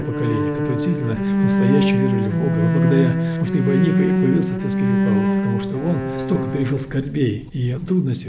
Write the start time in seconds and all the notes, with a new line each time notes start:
0.00 D3
1.15 G3
2.29 E3
3.44 F#3
4.58 G3
5.73 C3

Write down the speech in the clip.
поколение, которые действительно по-настоящему верили в Бога. Вот благодаря, может, и войне появился отец Кирилл Павлов, потому что он столько пережил скорбей и трудностей